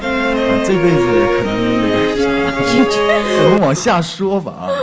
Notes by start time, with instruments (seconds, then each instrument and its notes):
0.00 cello A3, viola C4, violin C5 F5
0.34 violin D#5
0.70 cello A#3, viola F4, violin A#4 C#5
1.44 cello C4, viola D#4, violin D#5
1.80 violin G#4
2.16 viola C#4, cello C#4, violin F5
2.52 viola G#4, violin C#5
2.88 cello G#3, violin D#5
3.24 viola F#4, violin C5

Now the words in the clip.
呃，这辈子可能那个啥了，我我们往下说吧啊。